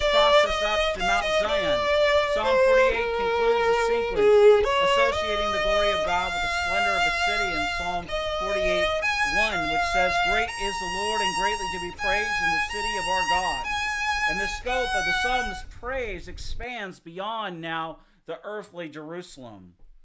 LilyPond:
\new Staff \with { instrumentName = "violin" } { \time 4/4 \tempo 4 = 123 d''4 dis''4 f''8 dis''8 d''4~ | d''4 c''4 ais'2~ | ais'8 gis'4 cis''4 dis''4.~ | dis''8 f''2.~ f''8~ |
f''8 dis''2 gis''4 f''8~ | f''4. ais''2~ ais''8~ | ais''8 gis''4. ais''2 | gis''2 fis''2 | }